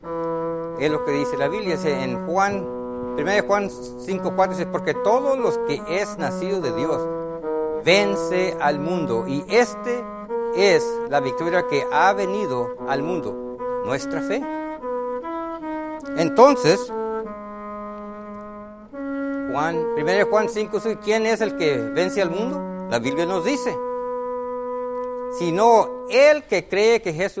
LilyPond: \new Staff \with { instrumentName = "bassoon" } { \time 4/4 \tempo 4 = 73 e4 b4 fis4 b,4~ | b,4 fis4 b8 ais8 gis8 fis8 | e4 dis8 e4 fis4 gis8~ | gis8 ais4 b2 b,8~ |
b,8 b8 cis'8 dis'8 b8 e'8 dis'8 cis'8 | b8 a8 gis2 cis'4 | ais4 gis4 cis'4 fis4 | b1 | }